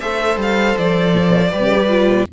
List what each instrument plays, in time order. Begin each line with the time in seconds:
0.00 cello A3, viola A4, violin C5 E5
0.36 cello G3, violin F5
0.77 cello F3, violin D5
1.50 cello G3, viola G4, violin B4
1.88 viola F4